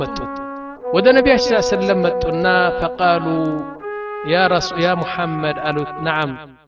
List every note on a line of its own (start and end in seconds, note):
0.00 0.80 C#4
0.80 2.99 B3
2.99 3.79 C#4
3.79 4.59 G#4
4.61 6.20 F#4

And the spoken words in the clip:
መጡ ወደ ነቢያችን ስ ሰለም መጡና ፈቃሉ ያ ረሱ ያ ሙሐመድ አሉት ነዓም